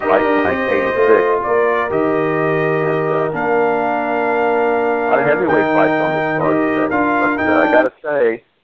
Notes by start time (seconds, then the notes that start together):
0.00 D#4 G4 A#4 D#5
0.23 D4
0.46 C4 C5
0.67 A#3
0.95 A3 F4
1.43 A#3 A#4 D5
1.89 D#3 G4 D#5
3.32 A#3 D4 F5
5.46 D#3 D#4 G5
6.40 D#4 G4 D#5
6.90 D4 F4 F5
7.37 D#4 G5
7.60 D4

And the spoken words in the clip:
Fight Night '86, and um, a lot of heavyweight fights on this card today. But uh, I got to say,